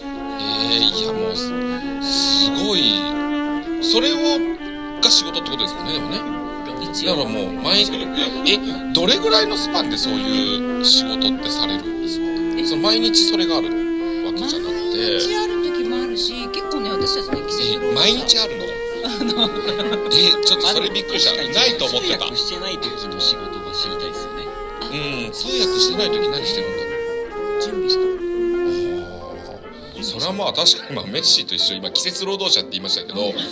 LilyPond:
\new Staff \with { instrumentName = "viola" } { \time 4/4 \tempo 4 = 66 cis'4 a8 b8 cis'4 d'4 | e'4 d'2. | c'2 d'4 c'8 b8 | c'8 d'8 e'2. |
f'2 g'4 gis'4 | ais'4 gis'2 ais'4 | gis'1 | fis'8 gis'8 ais'4 gis'8 fis'8 f'4 | }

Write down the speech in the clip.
えー、いやもうすすごい。それをが仕事ってことですよねでもね一応だからもう毎えどれぐらいのスパンでそういう仕事ってされるんですか？え？その毎日それがあるわけ毎じゃなくて。日ある時もあるし結構ね私たちね季節え労働毎日あるの？えちょっとそれびっくりした。ないと思ってた。通訳してない時の仕事が知りたいですよね。うん通訳してない時何してるんだろう。準備してあーそれはまあ確かにまあメッシと一緒今季節労働者って言いましたけど